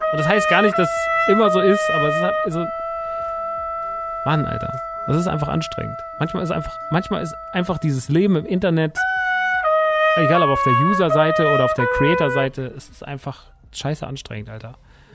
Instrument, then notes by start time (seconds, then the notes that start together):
trumpet
0.00 D#5
0.72 E5
1.43 D#5
2.50 E5
8.95 F#5
9.63 D#5
10.33 C#5
11.08 D#5
11.78 B4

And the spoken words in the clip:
Und das heißt gar nicht, dass es immer so ist, aber es ist halt so, Mann, Alter. Das ist einfach anstrengend. Manchmal ist einfach, manchmal ist einfach dieses Leben im Internet, egal ob auf der User-Seite oder auf der Creator-Seite, es ist einfach scheiße anstrengend, Alter.